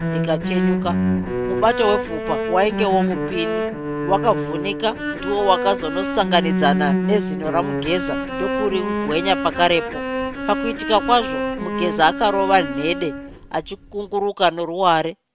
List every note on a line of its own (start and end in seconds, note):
0.00 0.40 E3
0.43 0.83 F#3
0.83 1.25 F#2
1.26 1.64 B2
1.64 2.05 B3
2.07 2.69 A3
2.69 2.90 G3
2.91 3.11 F#3
3.13 3.31 D3
3.31 3.72 A3
3.72 4.96 D3
4.96 5.17 D4
5.19 5.37 C#4
5.37 5.78 B3
5.81 6.20 C#4
6.20 7.44 F#3
7.44 7.85 C#3
7.87 8.28 C#4
8.28 8.69 C4
8.69 9.10 G#3
9.11 9.53 C#4
9.53 9.70 C4
9.70 9.91 A#3
9.92 10.34 C4
10.34 10.76 C#4
10.76 10.97 D#4
10.97 11.17 C#4
11.18 11.57 C4
11.57 11.99 G#3
12.03 13.27 C#4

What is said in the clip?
ikachenyuka. Mubato webvupa wainge womupini wakavhunika ndiwo wakazonosanganidzana nezino ramugeza ndokuringwenya pakarepo. Pakuitika kwazvo mugeza akarova nhede achikunguruka noruware